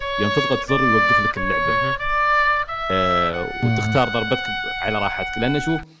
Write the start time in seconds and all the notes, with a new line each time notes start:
0.00 C#5
0.67 D5
1.35 C#5
1.98 D5
2.67 E5
3.32 F#5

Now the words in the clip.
يوم تضغط زر يوقف لك اللعبة. آه، وتختار ضربتك على راحتك. لأن شو؟